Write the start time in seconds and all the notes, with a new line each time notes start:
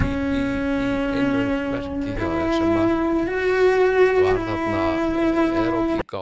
0.00 C#4
2.19 E4
3.27 F#4
4.35 E4